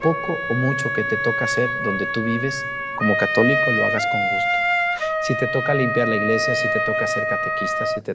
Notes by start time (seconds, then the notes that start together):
0.00 C#5
2.99 D#5
3.97 F5
4.99 D#5